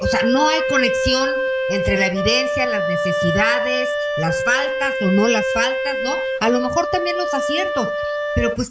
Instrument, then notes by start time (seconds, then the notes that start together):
clarinet
0.00 C5
2.14 D5
4.26 C5
6.41 D5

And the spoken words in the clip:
o sea, no hay conexión entre la evidencia, las necesidades, las faltas o no las faltas, ¿no? A lo mejor también los aciertos, pero pues